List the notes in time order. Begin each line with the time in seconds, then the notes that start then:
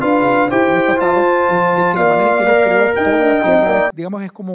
0.00 D4 F4 B4 F5
0.49 E4 G4 C5 G5
0.96 F4 A5
1.48 F3
1.95 A#3 D5 F5
2.45 A#4
2.95 D#4 D#5 G5
3.18 D4
3.41 C4 D#4
3.66 A#3 D5